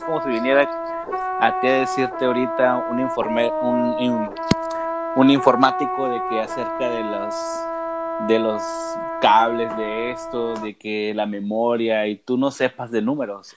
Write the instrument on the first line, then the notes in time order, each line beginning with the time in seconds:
trombone
0.00 E4
1.11 F#4
2.12 E4
3.23 D#4
4.31 E4
5.36 F#4
6.46 E4